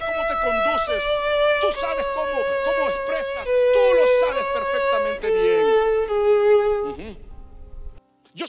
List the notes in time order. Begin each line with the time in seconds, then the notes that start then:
0.00 E5
0.87 D5
1.74 C#5
3.45 B4
4.31 C#5
5.22 A4
6.08 G#4